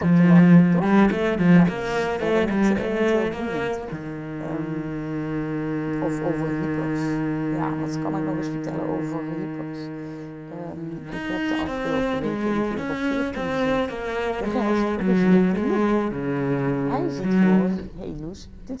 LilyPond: \new Staff \with { instrumentName = "cello" } { \time 4/4 \tempo 4 = 108 f4. g8 a8 f8 ais4 | a8 g8 a4 ais4 dis4~ | dis1~ | dis1~ |
dis1 | dis'4 c'4 gis4 cis'4 | c'4 ais4 gis4 fis4 | gis4 cis2 fis4 | }